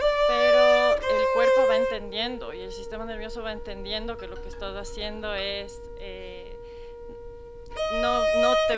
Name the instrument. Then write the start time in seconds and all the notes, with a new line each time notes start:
violin
0.00 D5
1.02 C5
1.97 A#4
7.76 D#5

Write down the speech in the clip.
pero el cuerpo va entendiendo y el sistema nervioso va entendiendo que lo que estás haciendo es... Eh, no, no te